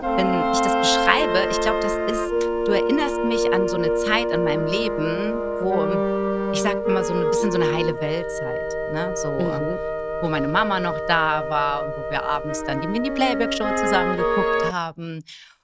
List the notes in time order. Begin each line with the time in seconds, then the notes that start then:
0.00 A3 C4 C5 F5
1.15 F4 D#5
2.25 A#3 A#4 D5
4.53 G#3
5.68 G3 G4
6.81 A#3 G#4
7.38 F4
7.92 D#3 G4 D#5
12.45 D#4
13.02 C#4
13.58 C4 G#4
14.16 A#3 C#5